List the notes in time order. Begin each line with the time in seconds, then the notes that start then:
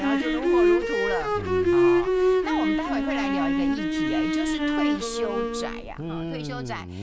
0.00 C#4
0.20 D#4
0.43 F4
0.81 A#4
1.22 G#4
1.45 F#4
1.64 F4
2.04 F#4
2.43 D#4
2.86 C#4
3.77 D#4
4.57 D4
5.00 A#3